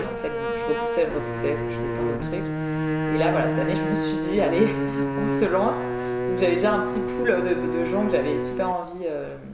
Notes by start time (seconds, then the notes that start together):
0.00 A#3
1.14 A#2
2.19 D#3
4.35 C#3
5.47 B2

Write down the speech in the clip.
Et en fait, je repoussais, je repoussais, parce que je faisais plein d'autres trucs. Et là, voilà, cette année, je me suis dit, allez, on se lance. Donc, j'avais déjà un petit pool de, de gens que j'avais super envie